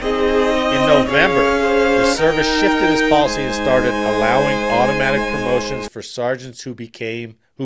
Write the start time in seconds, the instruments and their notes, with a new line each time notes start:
0.00 cello C4, viola D#4, violin G#4 D#5
0.54 violin D#5
1.04 cello C#4, viola G#4, violin C#5 F5
1.62 violin C5
2.13 viola D#4, cello D#4, violin A#4 G5
3.19 cello G#3, violin C5 G#5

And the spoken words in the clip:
In November, the service shifted its policy and started allowing automatic promotions for sergeants who became who